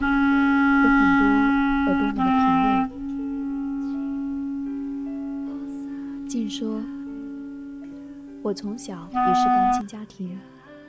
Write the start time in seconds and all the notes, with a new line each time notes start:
0.00 C#4
2.16 C4
2.86 C#4
9.12 B3